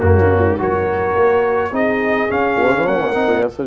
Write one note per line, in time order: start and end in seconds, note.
0.00 0.58 F#2
0.00 0.58 A#3
0.00 0.59 C#4
0.00 0.57 F#4
0.58 1.14 F#3
0.58 1.71 F#4
0.58 1.72 A#4
0.58 1.74 C#5
1.14 1.71 A#3
1.71 2.28 C4
1.71 2.28 D#4
1.71 2.86 G#4
1.71 2.31 D#5
2.28 3.13 C#4
2.28 2.86 C#4
2.28 2.87 F5
2.86 3.14 A#3
2.86 3.43 A#4
2.86 3.43 F#5
3.13 3.43 C4
3.13 3.42 D#4